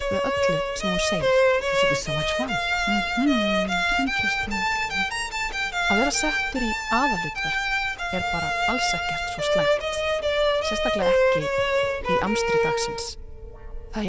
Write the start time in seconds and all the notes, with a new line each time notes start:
0.00 C#5
0.80 D#5
1.21 C5
1.60 C#5
2.06 D#5
2.48 F5
3.26 D#5
3.68 F5
4.06 G5
4.51 A5
4.90 G5
5.10 A#5
5.31 A5
5.52 G5
5.72 F5
6.13 G5
6.54 A5
7.35 G5
7.98 F5
9.38 D5
9.80 D#5
10.22 D5
10.61 D#5
11.01 C5
11.40 C#5
12.03 B4
12.26 A#4